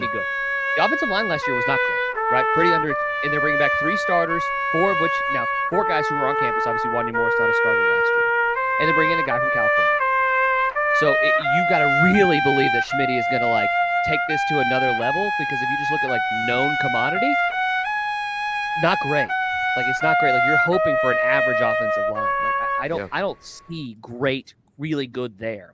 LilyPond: \new Staff \with { instrumentName = "trumpet" } { \time 4/4 \tempo 4 = 84 cis''2 b'4 a'4 | d''2 cis''2 | a'2 ais'2 | c''4 d''4 c''4 d''8 dis''8 |
f''4 g''4 f''2 | g''4 gis''4. fis''4. | f''8 fis''8 gis''2 fis''4 | f''4 dis''2 cis''4 | }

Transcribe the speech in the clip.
any good. The offensive line last year was not great right? Pretty under, and they're bringing back three starters, four of which now four guys who were on campus. Obviously, Wanya Morris not a starter last year, and they bring in a guy from California. So it, you got to really believe that Schmit is going to like take this to another level because if you just look at like known commodity, not great. Like it's not great. Like you're hoping for an average offensive line. Like I, I don't, yeah. I don't see great, really good there.